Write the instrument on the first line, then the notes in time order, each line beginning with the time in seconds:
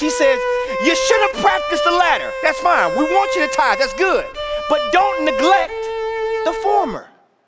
violin
0.00 B4
0.66 C5
1.34 D5
2.00 C5
4.34 D5
4.97 C5
5.67 A4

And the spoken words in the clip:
He says, You should have practiced the latter. That's fine. We want you to tithe. That's good. But don't neglect the former,